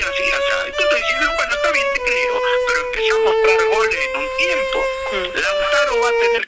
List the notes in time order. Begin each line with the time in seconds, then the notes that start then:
0.02 C#5
0.72 D5
1.00 E5
1.51 D5
1.73 C#5
1.97 B4
2.95 A4
3.93 C5
5.42 D5
5.89 A#4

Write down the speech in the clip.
así, así. Entonces diciendo, bueno, está bien, te creo, pero empezamos a mostrar goles en un tiempo. Hmm. Lautaro va a tener